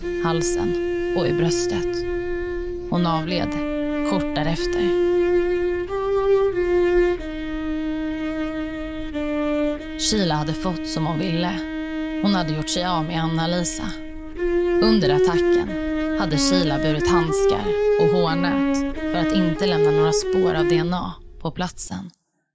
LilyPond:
\new Staff \with { instrumentName = "viola" } { \time 4/4 \tempo 4 = 92 f'1~ | f'8 dis'8 d'2 f'4~ | f'4 g'4 f'4 dis'4~ | dis'2 d'4 dis'4~ |
dis'1~ | dis'2 f'4 fis'8 f'8 | dis'4 cis'8 dis'8 f'8 g'8 gis'4 | cis'4 dis'4 gis'4 fis'8 f'8 | }